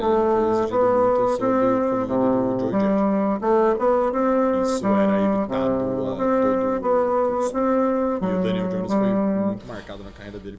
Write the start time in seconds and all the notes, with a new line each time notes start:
0.00 A3
0.70 B3
1.39 C4
2.07 C3
2.71 G3
3.41 A3
3.79 B3
4.12 C4
4.82 G3
5.47 C3
6.17 C4
6.81 B3
7.53 C4
8.20 F#3
8.87 G3